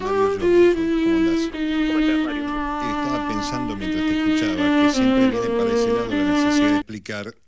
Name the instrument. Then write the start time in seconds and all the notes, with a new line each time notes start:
viola
0.00 G4
0.41 F4
0.74 E4
1.53 D#4
2.27 D4
3.80 D#4
4.57 D4
4.93 C4
5.32 A#3
6.10 D4